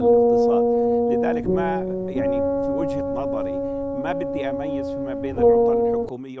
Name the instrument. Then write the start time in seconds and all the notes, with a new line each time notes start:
tuba
0.00 A#3
1.45 F#3
2.14 C#4
5.37 A#3